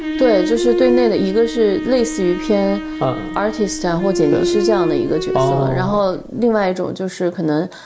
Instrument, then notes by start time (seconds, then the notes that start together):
viola
0.00 D#4
0.56 F4
1.14 D#4
3.99 F4
5.12 F#4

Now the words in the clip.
对，就是对内的一个是类似于偏 artist 啊或剪辑师这样的一个角色，然后另外一种就是可能